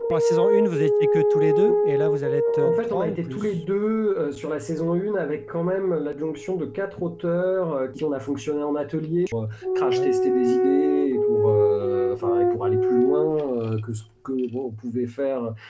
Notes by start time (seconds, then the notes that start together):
0.00 A#4
0.71 G#4
2.22 A#4
2.96 G#4
9.62 F#4
11.11 G#4
11.80 F#4
12.21 F4
12.58 F#4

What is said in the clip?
Pour la saison 1, vous étiez que tous les deux, et là, vous allez être. En fait, on a été plus. tous les deux euh, sur la saison 1 avec quand même l'adjonction de quatre auteurs euh, qui on a fonctionné en atelier pour euh, crash tester des idées et pour, euh, enfin, et pour aller plus loin euh, que ce que bon, on pouvait faire